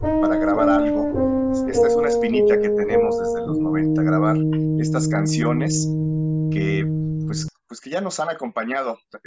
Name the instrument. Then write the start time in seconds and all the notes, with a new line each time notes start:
tuba
0.03 D#4
0.56 D4
1.14 C4
1.74 A#3
2.31 G#3
2.90 A#3
3.46 D#3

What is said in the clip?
para grabar algo. Esta es una espinita que tenemos desde los 90, grabar estas canciones que pues, pues que ya nos han acompañado